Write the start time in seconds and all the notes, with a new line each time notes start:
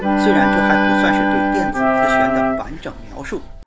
0.00 G3 D4 B4 G5
1.71 C3 C4 G4
1.77 E5